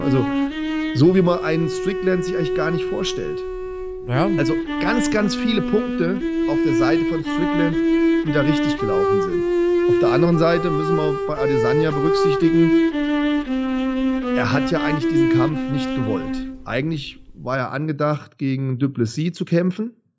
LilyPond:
\new Staff \with { instrumentName = "viola" } { \time 4/4 \tempo 4 = 116 cis'4 dis'4 fis'2~ | fis'1 | e'4 d'4 b2 | e'2 d'4 e'4 |
d'4 g'4 f'2 | g'2 a'4 g'4 | e'4 d'4 c'4. b8 | c'8 d'8 e'4 c'2 | }